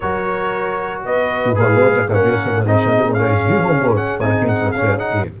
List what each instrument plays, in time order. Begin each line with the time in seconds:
0.00 tuba F#3, trombone F#4, horn A#4, trumpet C#5
1.04 tuba B3, horn B4, trumpet D#5
1.55 tuba G#3, trombone G#4, trumpet F5
2.10 tuba A#3, trombone C#4, horn A#4, trumpet F#5
2.65 tuba C4, trombone D#4, horn G#4, trumpet D#5
3.13 tuba C#4, trombone C#4, trumpet F5
3.96 trumpet F#5
4.20 tuba C4, trombone D#4, trumpet G#5
4.47 trumpet F#5
4.71 tuba C#4, trombone C#4, trumpet F5
4.99 trombone D#4, trumpet F#5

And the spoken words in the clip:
o valor da cabeça do Alexandre Moraes, vivo ou morto, para quem trouxer ele.